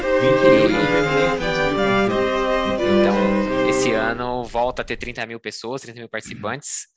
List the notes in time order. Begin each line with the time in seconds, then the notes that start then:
0.00 D#4 G4 C5
0.68 D4 G#4 B4 F5
1.03 C4 C5
1.37 B3 G4 D5 G5
1.76 G3 F5
2.08 C4 C5 D#5
2.77 G3 F4 B4 D5
3.12 D#4 C5
3.45 C3 G4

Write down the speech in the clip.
20 e... mil e não teve nem 15 mil concluintes. No final das Então, esse ano volta a ter 30 mil pessoas, 30 mil participantes.